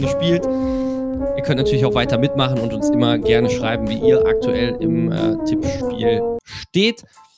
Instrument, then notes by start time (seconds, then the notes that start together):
tuba
0.03 C#4
0.41 C4
1.19 C#4
1.58 G#3
2.04 C#4
2.80 D4
3.22 A3
3.41 B3
3.59 C#4
4.01 A3
4.41 B3
4.79 E3
5.18 E4
5.38 D#4
5.63 C#4
5.80 B3
6.01 A#3